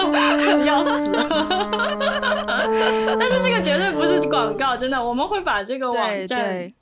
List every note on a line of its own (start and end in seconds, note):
0.00 1.30 D4
1.32 2.61 G#3
2.61 3.27 A3
3.28 3.90 F#3
3.90 4.55 D3